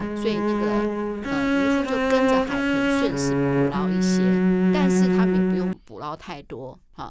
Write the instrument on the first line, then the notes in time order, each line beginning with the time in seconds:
cello
0.00 G#3
1.24 C#4
1.85 C4
2.47 C#4
3.10 C#3
3.73 F#3